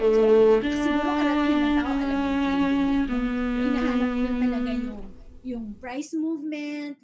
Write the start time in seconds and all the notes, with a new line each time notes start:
0.00 A3
0.62 D4
1.84 C#4
3.08 B3